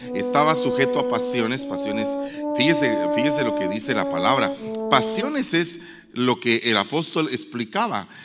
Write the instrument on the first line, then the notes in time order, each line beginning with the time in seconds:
horn
0.00 B3
1.56 C#4
2.31 D4
3.81 C#4
4.56 A3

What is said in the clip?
estaba sujeto a pasiones, pasiones, fíjese, fíjese lo que dice la palabra. Pasiones es lo que el apóstol explicaba